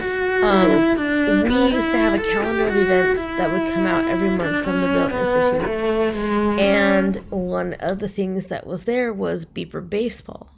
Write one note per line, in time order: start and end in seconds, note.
0.00 0.49 F#4
0.49 0.96 E4
0.96 1.46 D4
1.48 1.71 B3
1.71 2.17 E4
2.17 2.42 A4
2.43 2.68 G4
2.68 3.16 F#4
3.16 4.39 E4
4.42 4.64 D4
4.64 5.10 C#4
5.10 5.59 B3
5.65 6.13 A3
6.13 6.62 G#3
6.62 7.11 C#4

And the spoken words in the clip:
Um, We used to have a calendar of events that would come out every month from the Braille Institute. And one of the things that was there was beeper baseball.